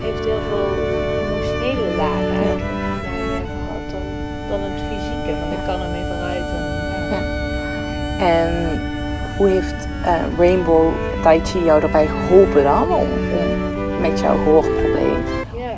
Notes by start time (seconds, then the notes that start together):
0.00 D3 A3 F#4 D5
1.70 F#3 D4 A4
2.57 G3 B4 E5
3.01 A3 C#4 A4
3.44 D3 D4 F#5
8.59 D4
9.89 C#4
10.31 B3 B4
10.75 A3
11.14 G3 E5
12.00 C#4 A4
12.87 F#3 D4 D5
13.73 G3 G4 B4
14.58 C3 E4 A4
15.01 B4
15.26 C5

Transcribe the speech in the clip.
heeft heel veel emotionele lagen Ja. eigenlijk voor mij meer gehad dan, dan het fysieke. Want ik kan ermee vooruit. En, ja. En hoe heeft eh, Rainbow Tai Chi jou daarbij geholpen dan om, om met jouw gehoorprobleem Ja.